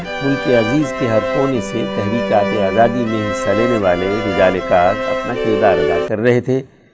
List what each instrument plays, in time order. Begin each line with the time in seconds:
0.00 cello B3, viola G4, violin D5 G5
0.78 cello C4, violin C5 E5
1.53 cello G3, violin B4 D5
3.03 cello C4, violin C5 E5
3.81 cello B3, violin D5 F5
4.56 cello C4, violin C5 E5
5.31 viola F#4, violin A4 D5
5.74 cello D4
5.90 cello C4